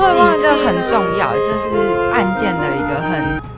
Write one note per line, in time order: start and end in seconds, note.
0.00 0.85 G#3
0.00 0.84 G#4
0.00 0.84 C5
0.00 1.72 D#5
0.84 1.27 G3
0.84 1.26 A#4
0.84 1.30 C#5
1.27 1.70 G#3
1.27 1.70 G#4
1.27 2.14 C5
1.70 2.12 A3
1.70 2.33 F4
1.70 2.99 F5
2.12 2.34 A#3
2.12 3.39 A#4
2.33 2.55 C4
2.33 2.54 D#4
2.56 2.76 D4
2.56 2.75 F4
2.75 2.98 A#3
2.75 2.96 D4
2.99 3.39 D#4
2.99 3.39 G5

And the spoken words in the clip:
会忘记这很重要，这是案件的一个很